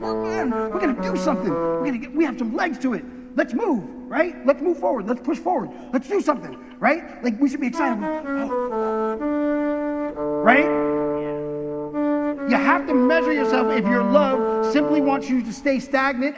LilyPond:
\new Staff \with { instrumentName = "bassoon" } { \time 4/4 \tempo 4 = 126 a,4 a8 gis8 fis4 e4 | b1~ | b1~ | b1~ |
b16 e'8 dis'8 cis'8 b8 a4 d'8.~ | d'4~ d'16 d2~ d8.~ | d4 d'4 cis'4 b4 | a4 g4 a4 d4 | }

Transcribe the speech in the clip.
work done. We're gonna do something. We're gonna get, we have some legs to it. Let's move, right? Let's move forward. Let's push forward. Let's do something, right? Like we should be excited. Oh, right? You have to measure yourself if your love simply wants you to stay stagnant